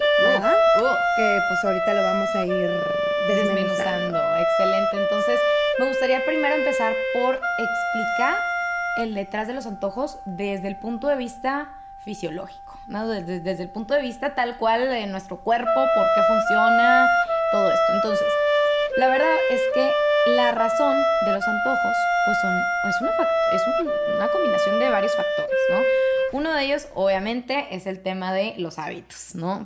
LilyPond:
\new Staff \with { instrumentName = "clarinet" } { \time 4/4 \tempo 4 = 73 d''8 e''8 f''4 e''4 d''4~ | d''4 e''4 d''4 c''4~ | c''4 f''2 g''4~ | g''1~ |
g''2. e''4 | f''4 e''4 d''4 c''4 | d''4 e''4 f''2 | e''4 d''2 c''4 | }